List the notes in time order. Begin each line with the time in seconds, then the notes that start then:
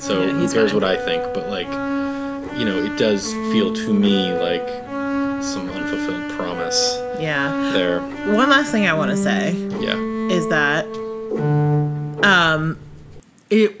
0.00 C#4
0.84 B3
1.62 C#4
2.48 D4
3.23 A3
4.08 B3
4.86 C#4
5.69 D4
6.51 B3
7.30 C#4
8.13 D4
8.92 G3
9.77 A3
11.38 D3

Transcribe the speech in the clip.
so Yeah, who cares fine. what I think? But like, you know, it does feel to me like some unfulfilled promise Yeah. there. One last thing I want to say Yeah. is that um it